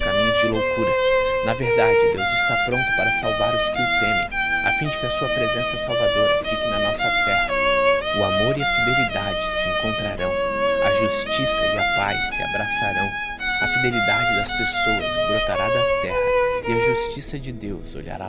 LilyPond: \new Staff \with { instrumentName = "violin" } { \time 4/4 \tempo 4 = 112 d''4 c''2 ais'4 | f''4 g''4 dis''4 f''4 | g''4 dis''2 d''4 | dis''4 f''4 cis''4 dis''4 |
f''4 dis''2 cis''4~ | cis''4 dis''4 f''8 fis''8 gis''4~ | gis''4 fis''4 f''4 fis''8 f''8 | dis''4 cis''4 b'4 ais'4 | }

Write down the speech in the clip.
caminhos de loucura. Na verdade, Deus está pronto para salvar os que o temem, a fim de que a sua presença salvadora fique na nossa terra. O amor e a fidelidade se encontrarão, a justiça e a paz se abraçarão. A fidelidade das pessoas brotará da terra, e a justiça de Deus olhará